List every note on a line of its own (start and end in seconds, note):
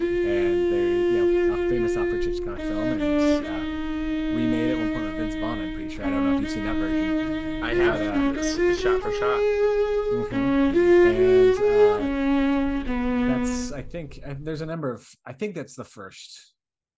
0.00 2.56 F4
2.57 2.99 D#4
2.99 3.42 D4
3.42 5.99 D#4
6.01 6.43 C#4
6.43 7.71 D#4
7.71 7.93 F4
7.93 8.12 D#4
8.12 8.34 C#4
8.35 8.56 D#4
8.56 8.78 F4
8.79 9.00 F#4
9.01 10.30 G#4
10.31 10.73 C#4
10.73 11.14 F4
11.14 11.56 F#4
11.56 11.98 G#4
11.98 12.84 C#4
12.86 13.72 B3